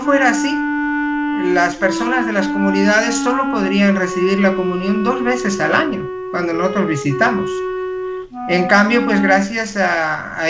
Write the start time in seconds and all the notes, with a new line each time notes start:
0.00 D4
1.77 E4
2.35 D4
2.94 C#4
3.84 F#4
6.48 G#4
7.06 F#4
8.30 B3
8.85 C#4